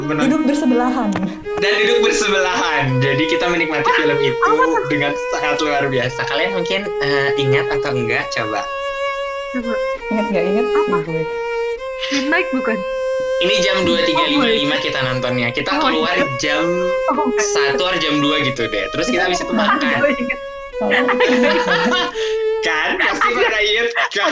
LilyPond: \new Staff \with { instrumentName = "violin" } { \time 4/4 \tempo 4 = 84 dis'2 gis'4. ais'8 | b'4 ais'4. b'4.~ | b'8 ais'4 gis'2 cis''8~ | cis''4. c''8 ais'8 gis'4 ais'8~ |
ais'8 c''2.~ c''8~ | c''2 cis''4 c''4 | gis'4 cis''4 dis''4 cis''4~ | cis''4 b'2 a'4 | }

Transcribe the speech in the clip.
Duduk bersebelahan. dan duduk bersebelahan jadi kita menikmati film itu dengan sangat luar biasa kalian mungkin eh, ingat atau enggak coba Coba Ingat gak inget sih Apa? gue. Midnight bukan? ini jam 23.55 kita nontonnya kita Oh keluar jam Oh, satu atau jam 2 gitu deh. Terus kita habis itu makan. Kan? Pasti inget kan?